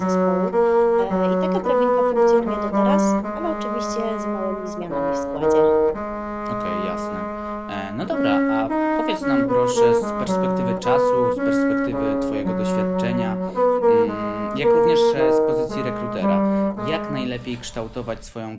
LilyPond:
\new Staff \with { instrumentName = "bassoon" } { \time 4/4 \tempo 4 = 111 fis4 ais4 fis4 b4 | ais8 gis8 g4 gis2~ | gis4 cis4 dis4 gis4~ | gis2. cis'4 |
dis'4 cis'8 b8 ais8 gis8 fis4 | b4 cis'4 cis4 fis4~ | fis4 b8 ais8 gis4 ais4 | dis4 gis4 g4 gis4 | }